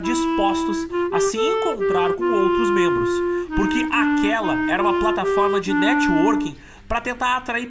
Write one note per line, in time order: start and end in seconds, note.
0.00 0.87 E4
0.89 1.10 F4
1.10 1.32 G4
1.33 1.76 A4
1.77 2.17 G4
2.17 3.46 F4
3.46 3.90 D#4
3.92 4.35 D4
4.39 4.75 D#4
4.75 5.19 F4
5.20 5.63 G4
5.64 6.51 D4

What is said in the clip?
dispostos a se encontrar com outros membros, porque aquela era uma plataforma de networking para tentar atrair